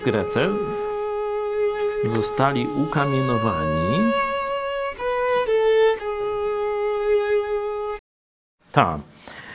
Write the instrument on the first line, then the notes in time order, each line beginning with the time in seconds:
violin
0.00 G#4
2.95 C#5
4.98 B4
5.46 A4
5.99 G#4